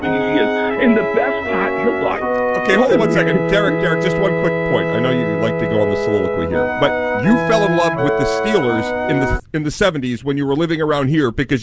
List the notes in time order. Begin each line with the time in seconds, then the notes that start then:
0.00 C4 D#4 G#4 F#5
0.70 C#4 E4 E5
1.44 A#3 C#4 F#4
2.15 B3 F#4 B4 D#5
2.87 E3 G#4 E5
5.80 G#3
6.50 B3 D#4 F#5
7.22 E3 E4 G#5
7.93 A3 C#5 F#5
8.66 B3 D#4 B4
9.04 F#4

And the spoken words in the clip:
these years. And the best part, he'll not. Okay, hold on one second, Derek. Derek, just one quick point. I know you like to go on the soliloquy here, but you fell in love with the Steelers in the in the seventies when you were living around here because